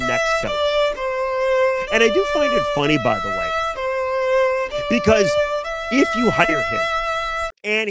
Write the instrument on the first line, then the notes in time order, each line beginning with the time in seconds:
violin
0.00 E5
0.46 D5
0.96 C5
1.87 D5
2.83 E5
3.75 C5
4.70 D5
5.64 E5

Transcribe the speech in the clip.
next coach. And I do find it funny, by the way, because if you hire him and